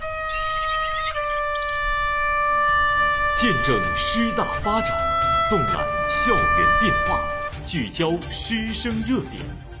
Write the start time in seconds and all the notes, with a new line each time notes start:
0.00 D#5
1.14 D5
4.62 E5
5.77 D5